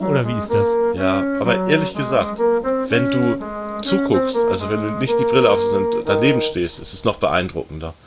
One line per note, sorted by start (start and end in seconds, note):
0.00 0.23 F#3
0.23 0.47 G#3
0.48 0.95 A#3
0.95 1.43 C#4
1.43 1.92 F#3
1.94 2.37 G#3
2.37 2.61 A#3
2.63 2.87 C4
2.89 3.37 C#4
3.39 3.84 G#3
3.84 4.08 C#4
4.12 4.33 C4
4.33 4.57 A#3
4.58 5.06 G#3
5.06 6.03 A#3
6.04 6.53 D#3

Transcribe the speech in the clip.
Oder wie ist das? Ja, aber ehrlich gesagt, wenn du zuguckst, also wenn du nicht die Brille auf und daneben stehst, ist es noch beeindruckender.